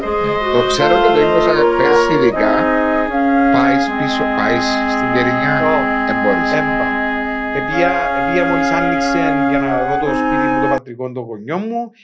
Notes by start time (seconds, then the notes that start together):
0.00 G#3 G#4 C5 D#5
0.41 F#4
0.76 A3 F4 F5
1.18 D#5
1.53 A#3 A#4 C#5
2.31 C4 D#4 G#4 D#5
3.07 C#4 F5
3.87 G#3 C4 D#5
7.68 C#4 F5
9.64 F#5
10.02 C4 D#4 G#5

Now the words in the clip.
Ναι, το ξέρω και το ένιωσα πέρσι ειδικά. Πάεις πίσω, πάεις στην Κερινιά. Το Δεν μπορείς. έμπαω. Επία, επία μόλις άνοιξε για να δω το σπίτι μου το πατρικό το γονιό μου.